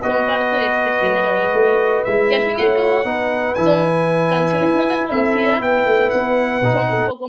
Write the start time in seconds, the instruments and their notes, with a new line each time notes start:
0.00 tuba B3, trombone F#4, horn B4, trumpet D#5
1.01 tuba F#3
1.53 tuba A3
2.04 tuba G#3, trombone E4, trumpet E5
2.58 tuba A3, horn C#5, trumpet F#5
3.04 tuba B3, trombone D#4, horn B4
3.54 tuba E3, trombone E4, trumpet G#5
4.59 tuba E4
5.10 tuba C4, horn A4, trumpet E5
5.59 tuba B3, horn B4, trumpet G5
5.85 tuba A3
6.10 tuba B3, trumpet F#5
6.61 tuba B2, trombone D#4
6.89 horn A4